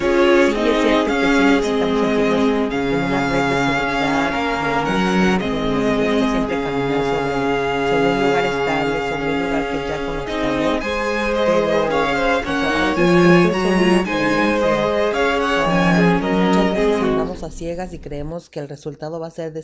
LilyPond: <<
  \new Staff \with { instrumentName = "violin" } { \time 4/4 \tempo 4 = 111 cis''4 dis''4 f''4 dis''4~ | dis''4 f''2.~ | f''4 fis''4 dis''2 | f''1~ |
f''2. dis''4 | gis''4 dis''4 f''4 fis''4 | gis''4 ais''4 gis''4 dis''4 | f''8 fis''8 gis''4 dis''2 | }
  \new Staff \with { instrumentName = "violin" } { \time 4/4 gis'1~ | gis'1 | ais'2 gis'2~ | gis'1~ |
gis'1 | c''2 cis''8 c''8 cis''4~ | cis''2 c''2 | cis''4. gis'8 ais'4 gis'8 fis'8 | }
  \new Staff \with { instrumentName = "viola" } { \time 4/4 f'4 dis'4 cis'4 c'4~ | c'4 cis'2.~ | cis'2 c'2 | cis'1~ |
cis'2. dis'4 | gis'2. cis'8 dis'8 | f'4 fis'8 f'8 dis'4 gis'4~ | gis'4 cis'2 c'4 | }
  \new Staff \with { instrumentName = "cello" } { \time 4/4 cis'4 c'4 cis'4 gis4~ | gis4 cis2 cis'4 | ais4 fis4 gis2 | cis1~ |
cis4 cis'2 c'4 | gis2 cis'4 ais4 | f4 fis4 gis2 | cis'4 f4 fis4 gis4 | }
>>